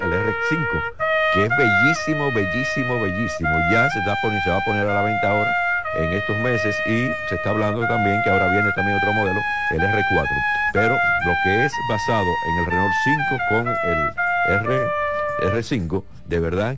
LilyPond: \new Staff \with { instrumentName = "trumpet" } { \time 4/4 \tempo 4 = 123 ais'2 dis''4 f''4 | dis''2. f''4 | g''2 f''2 | dis''1 |
f''2 g''4 gis''4 | g''4 gis''4 f''4 g''4 | ais''2 a''4 g''8 f''8 | e''4 f''4 d''2 | }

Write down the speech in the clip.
el R5, que es bellísimo, bellísimo, bellísimo. Ya se, está poniendo, se va a poner a la venta ahora en estos meses y se está hablando también que ahora viene también otro modelo, el R4. Pero lo que es basado en el Renault 5 con el R, R5, de verdad